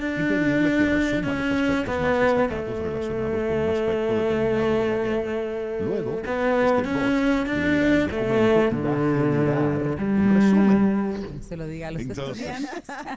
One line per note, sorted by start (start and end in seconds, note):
0.00 1.23 D4
1.23 1.86 C#4
1.86 2.49 B3
2.49 6.24 A3
6.25 6.84 B3
6.84 7.46 C#4
7.46 8.08 D4
8.11 8.72 A3
8.72 9.97 D3
9.97 11.22 G3